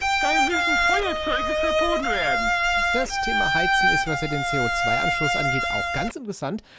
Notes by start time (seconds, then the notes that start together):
0.00 G5
0.50 F5
1.02 D#5
2.02 F5
3.09 G5
4.06 F5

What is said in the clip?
Daher müssen Feuerzeuge verboten werden. Das Thema Heizen ist, was ja den CO2-Anstoß angeht, auch ganz interessant.